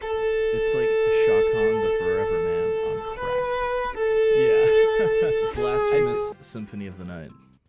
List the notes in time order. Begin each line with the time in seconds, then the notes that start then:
0.01 A4
3.16 B4
3.94 A4
5.55 G#4